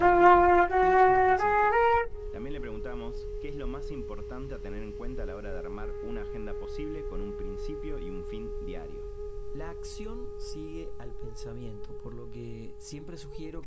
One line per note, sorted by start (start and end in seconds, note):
0.00 0.67 F4
0.68 1.37 F#4
1.38 1.71 G#4
1.71 2.05 A#4
2.05 13.64 G#4